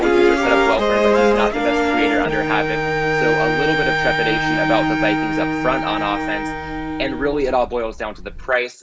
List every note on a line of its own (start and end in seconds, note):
0.00 0.76 C#4
0.00 0.36 F4
0.00 0.40 G#4
0.00 0.77 F5
0.36 0.73 G4
0.36 0.78 A#4
0.76 1.51 G#3
0.76 1.51 G#4
0.76 1.52 C5
0.76 1.14 D#5
1.14 1.33 F5
1.34 1.53 D#5
1.51 2.25 A#3
1.51 2.27 D4
1.51 7.52 A#4
1.51 2.27 F5
2.25 7.50 D#3
2.25 7.53 D#4
2.25 7.53 G5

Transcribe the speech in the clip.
when things are set up well for him, but he's not the best creator under Havoc. So a little bit of trepidation about the Vikings up front on offense. And really, it all boils down to the price.